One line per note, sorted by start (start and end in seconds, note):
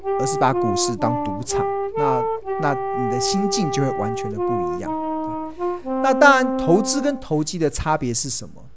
0.00 0.48 G4
0.48 0.96 F4
0.96 1.44 D4
1.47 1.91 G4
1.91 2.40 A4
2.41 4.33 G4
4.33 4.81 F4
4.81 5.53 D#4
5.55 5.79 F4
5.82 7.27 C4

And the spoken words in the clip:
而是把股市当赌场。那那你的心境就会完全的不一样。对，那当然，投资跟投机的差别是什么？